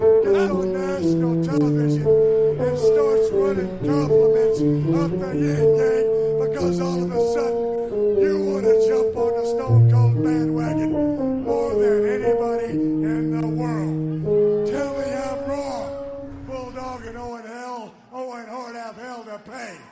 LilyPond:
\new Staff \with { instrumentName = "tuba" } { \time 4/4 \tempo 4 = 118 a8 g8 fis4 e4 d4 | a4 b8 a4 g8 fis8 d8 | a4 d8 e8 fis8 d8 a4~ | a4 f4 ais4. gis8 |
g4 a4 ais4 ais,4 | dis4 dis'8 d'8 c'8 ais8 gis4 | ais4 dis2. | gis4 cis'2. | }